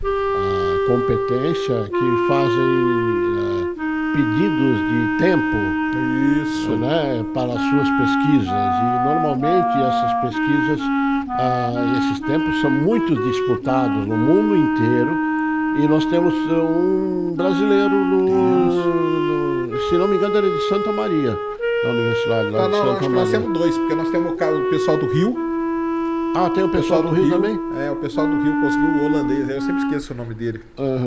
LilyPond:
\new Staff \with { instrumentName = "clarinet" } { \time 4/4 \tempo 4 = 64 g'2 f'2 | dis'1 | cis'4 b4 ais4 dis'8 cis'8 | b8 cis'8 dis'8. e'16 fis'8 cis'8 dis'4~ |
dis'2~ dis'8 cis'4 c'8 | f'4 gis'2 ais'4 | gis'8 fis'8 e'4 fis'4 e'4~ | e'2 d'4. cis'8 | }